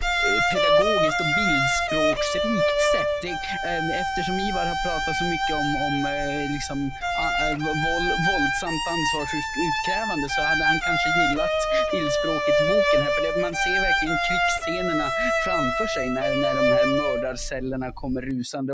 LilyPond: \new Staff \with { instrumentName = "violin" } { \time 4/4 \tempo 4 = 111 f''4 d''8 dis''8 f''4. dis''8 | d''2 g''2~ | g''1~ | g''4 f''4 g''2 |
ais''4 a''2 g''4 | f''4 dis''4 d''2~ | d''4 g''4 f''4 e''4~ | e''2 d''2 | }